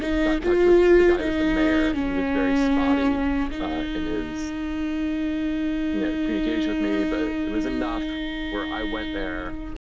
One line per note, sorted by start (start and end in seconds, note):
0.00 0.39 D#4
0.43 1.19 F4
1.19 1.94 D#4
1.94 3.50 C#4
3.50 9.74 D#4